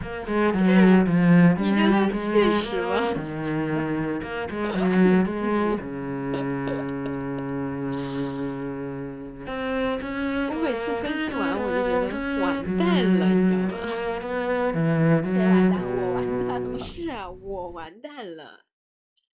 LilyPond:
\new Staff \with { instrumentName = "cello" } { \time 4/4 \tempo 4 = 114 ais8 gis8 fis4 f4 g4 | gis4 ais4 dis2 | ais8 gis8 fis4 gis4 cis4~ | cis1~ |
cis2 c'4 cis'4 | ais4 dis'8 cis'8 b4 cis'4 | fis2 ais4 b4 | e4 fis4 b,2 | }